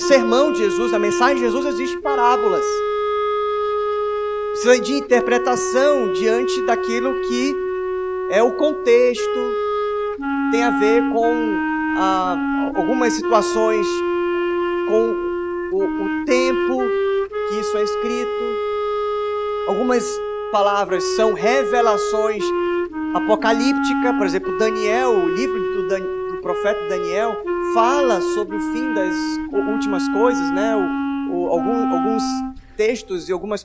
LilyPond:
\new Staff \with { instrumentName = "clarinet" } { \time 4/4 \tempo 4 = 59 f'2 gis'2~ | gis'4 fis'2.~ | fis'4 gis'4 cis'4 dis'4 | cis'8 dis'8 f'2~ f'8 dis'8 |
f'8 g'8 gis'2.~ | gis'8 fis'8 gis'4 f'8 dis'8 cis'4 | fis'2 gis'4 f'4 | dis'4 cis'2 c'4 | }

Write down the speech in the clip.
sermão de Jesus, na mensagem de Jesus, existem parábolas. Precisa de interpretação diante daquilo que é o contexto, tem a ver com ah, algumas situações, com o, o tempo que isso é escrito. Algumas palavras são revelações apocalípticas, por exemplo, Daniel, o livro do, do profeta Daniel, fala sobre o fim das últimas coisas, né? O, o, algum, alguns textos e algumas